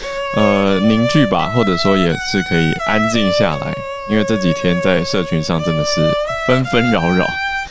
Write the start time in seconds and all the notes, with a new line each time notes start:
0.02 C#5
0.65 D5
1.39 E5
2.09 F#5
2.78 E5
3.13 D5
3.51 C#5
5.58 D5
6.26 E5
6.64 F5
6.97 G5